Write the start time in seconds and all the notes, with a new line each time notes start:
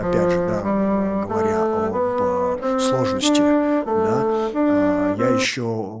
0.01 F3
0.62 G3
1.28 A3
1.91 B3
2.61 C4
3.21 D4
3.85 A3
4.53 D4
5.17 C4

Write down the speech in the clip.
опять же, да, э, говоря об э, сложности, да, а, я еще